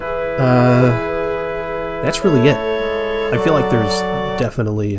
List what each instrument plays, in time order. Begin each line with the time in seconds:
0.00 bassoon E3, trombone E4, viola G#4, clarinet B4
2.21 bassoon A3, viola A4, clarinet C#5
2.78 bassoon G#3
3.31 bassoon F#3, trombone F#4, clarinet D5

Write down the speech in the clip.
Uh, that's really it. I feel like there's definitely